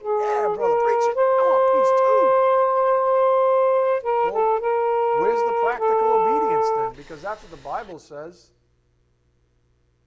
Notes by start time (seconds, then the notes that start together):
0.00 G#4
0.57 A#4
1.14 C5
4.02 A#4
4.32 A4
4.59 A#4
5.77 A4